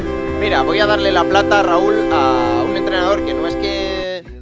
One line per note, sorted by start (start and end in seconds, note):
0.00 4.04 C3
0.00 4.04 E4
0.00 4.04 G4
0.00 4.04 C5